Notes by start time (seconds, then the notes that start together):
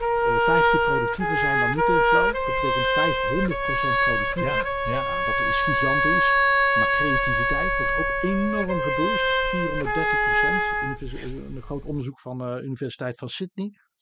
0.00 A#4
1.19 G#4
1.76 A#4
2.33 C5
3.49 C#5
4.36 C5
4.64 C#5
8.68 C5
9.84 G#4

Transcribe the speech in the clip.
vijf keer productiever zijn dan niet in flow. Dat betekent 500% productiever. Ja, ja. Ja, dat is Maar creativiteit wordt ook enorm geboost. 430 procent. Een groot onderzoek van de Universiteit van Sydney.